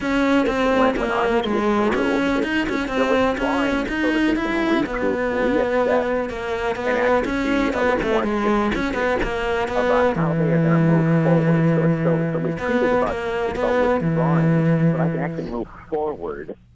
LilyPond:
\new Staff \with { instrumentName = "cello" } { \time 4/4 \tempo 4 = 124 cis'4 c'4 ais4 gis4 | cis'4 dis'8 cis'8 c'4 cis'4 | dis'4 e'4 b2~ | b4 ais4 b4 cis'4 |
b8 a8 gis4 cis'8 b8 ais4 | b4 e2.~ | e2 b4 ais4 | b4 e2. | }